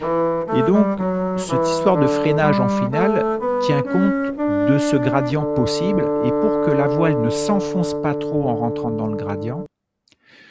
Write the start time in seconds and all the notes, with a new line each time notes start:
0.00 E3
0.46 A3
0.73 G3
0.97 F#3
1.47 E3
1.91 D3
2.41 G3
2.91 A3
3.39 B3
3.84 C#4
4.37 D4
5.34 D3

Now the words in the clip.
Et donc, cette histoire de freinage en finale, tient compte de ce gradient possible. Et pour que la voile ne s'enfonce pas trop en rentrant dans le gradient,